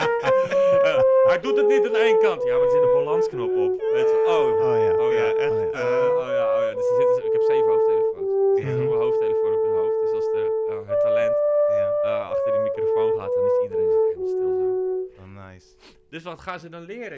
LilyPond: \new Staff \with { instrumentName = "horn" } { \time 4/4 \tempo 4 = 127 ais'8 c''8 cis''4 c''4 gis'4 | a'4 b'4. a'8 fis'4 | a'1~ | a'16 b'4 cis''4 b'4 a'8.~ |
a'4~ a'16 g'4 a'4.~ a'16~ | a'2. d''4~ | d''2 cis''4 a'4 | b'4 a'4 fis'2 | }